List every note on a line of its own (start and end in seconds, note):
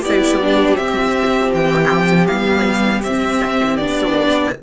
0.00 0.77 B3
0.00 0.41 E4
0.00 4.50 G4
0.00 0.76 D5
0.41 0.77 D4
0.76 1.52 C4
0.76 2.27 C4
0.76 1.51 E5
1.53 1.91 E3
1.53 2.26 G5
1.91 2.29 F3
2.26 3.03 G3
2.26 3.03 B3
2.26 3.01 F5
3.03 3.78 C4
3.03 3.80 C4
3.03 3.76 E5
3.76 4.52 B3
3.76 4.52 D4
3.76 4.51 D5